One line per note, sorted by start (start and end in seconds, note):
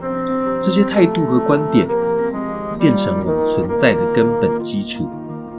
0.00 0.92 C4
0.94 1.86 A3
1.87 2.32 A#3
2.32 2.78 G#3
2.78 3.24 G3
3.24 3.68 D#3
3.68 4.60 A#3